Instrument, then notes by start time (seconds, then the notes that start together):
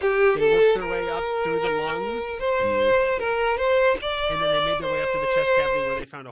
violin
0.01 G4
0.39 A4
0.80 A#4
2.39 C5
3.19 A#4
3.57 C5
4.01 D5
4.81 C5